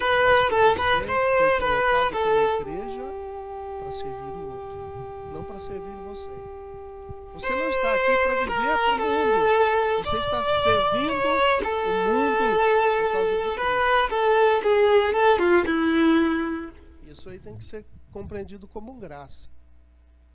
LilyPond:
\new Staff \with { instrumentName = "violin" } { \time 4/4 \tempo 4 = 115 b'4 a'8 b'8 c''4 b'4 | a'4 g'2.~ | g'1~ | g'2~ g'16 c''4.~ c''16~ |
c''16 ais'4 a'2 d''8.~ | d''4~ d''16 cis''4 a'4.~ a'16~ | a'2 b'4 a'4 | gis'4 a'8 f'8 e'2 | }